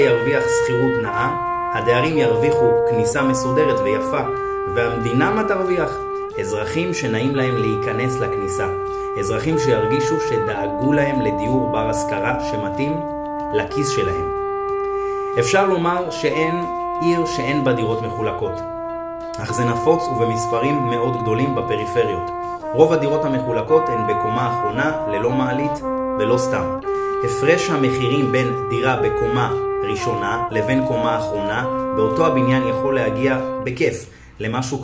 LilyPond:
\new Staff \with { instrumentName = "trombone" } { \time 4/4 \tempo 4 = 57 ais'4 f'4 ais4 c'4 | g'2 a'4 g'4~ | g'4 a'4 d'2~ | d'4 g'2 f'16 e'16 f'8~ |
f'4. e'4 f'4.~ | f'4. dis'4 f'4 dis'8 | d'8 c'4 g'2 gis'8 | g'8 f'8 dis'4 c'2 | }